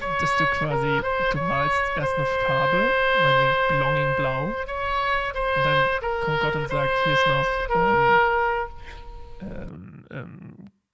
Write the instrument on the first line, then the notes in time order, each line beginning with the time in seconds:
oboe
0.00 C#5
0.69 A#4
1.02 C5
1.35 C#5
2.01 C5
4.67 C#5
5.34 C5
6.01 A#4
6.69 C5
7.69 A#4